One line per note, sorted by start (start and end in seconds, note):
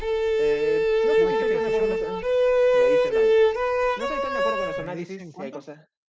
0.00 2.22 A4
2.22 3.11 B4
3.11 3.55 A4
3.55 3.99 B4
3.99 4.86 C#5